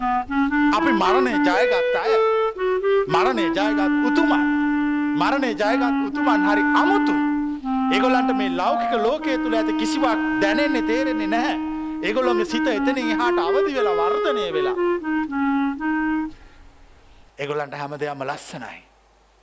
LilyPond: \new Staff \with { instrumentName = "clarinet" } { \time 4/4 \tempo 4 = 118 b8 cis'8 d'8 e'8 fis'8 d'8 b'4 | a'4 fis'8 g'8 fis'8 e'8 d'4~ | d'2. cis'4 | d'2. c'4~ |
c'4 ais4 dis'2~ | dis'1 | f'8 dis'8 cis'8 dis'8 f'8 g'8 gis'4~ | gis'8 fis'8 f'8 dis'8 cis'4 dis'4 | }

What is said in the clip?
අපි මරණය ජයගත් අය මරණය ජයගත් උතුමන් මරණය ජයගත් උතුමන් හරි අමුතුයි. ඒගොල්ලන්ට මේ ලෞකික ලෝකය තුළ ඇත කිසිවක් දැනෙන්නේ තේරෙන්නේ නැහැ. ඒගොල්ලොන්ගේ සිත එතනින් එහාට අවදි වෙලා වර්ධනය වෙලා. ඒගොල්ලන්ට හැම දෙයක්ම ලස්සනයි.